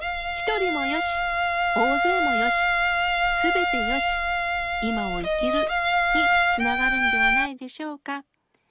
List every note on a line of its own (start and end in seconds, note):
0.00 5.23 F5
5.23 5.69 D#5
5.69 6.59 F5
6.59 7.46 G5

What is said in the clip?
一人もよし、大勢もよし、すべてよし、今を生きるにつながるんではないでしょうか。